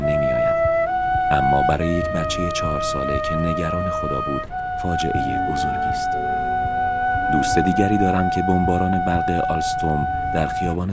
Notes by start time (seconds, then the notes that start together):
0.00 E5
0.86 F#5
1.77 D#5
4.49 F#5